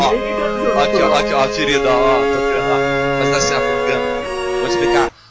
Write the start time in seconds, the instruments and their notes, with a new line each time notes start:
0.00 cello G#3, viola G#4, violin C5 D#5
1.69 cello C#4, violin C#5 F5
2.56 cello C#3
3.38 cello B3
4.24 cello A#3, viola F#4, violin A#5
4.67 viola F4